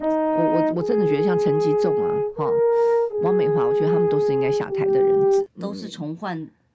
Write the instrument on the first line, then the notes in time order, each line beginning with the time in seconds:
horn
0.00 D#4
0.78 G#4
2.36 A#4
3.10 G#4
4.68 G4